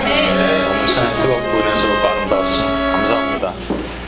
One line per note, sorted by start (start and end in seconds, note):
0.00 1.11 C#4
0.00 3.38 G#4
0.00 1.43 C#5
0.00 1.12 E5
1.12 2.24 G#3
1.12 2.26 D#5
1.43 2.27 C5
2.24 3.37 C#4
2.24 3.38 C#5
2.30 3.38 E5